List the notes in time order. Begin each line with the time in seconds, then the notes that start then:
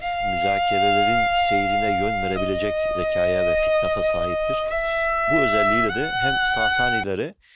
0.00 F5
2.35 D#5
4.71 E5
5.89 F#5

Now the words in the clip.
Müzakerelerin seyrine yön verebilecek zekaya ve fitnata sahiptir. Bu özelliğiyle de hem Sasanilere